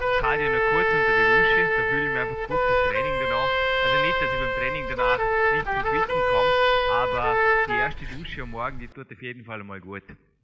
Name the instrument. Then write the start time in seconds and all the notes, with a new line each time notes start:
oboe
0.00 B4
0.22 A4
2.49 B4
2.94 C5
4.97 B4
5.17 A4
5.65 G4
5.83 A4
6.08 B4
7.22 A4
7.68 G#4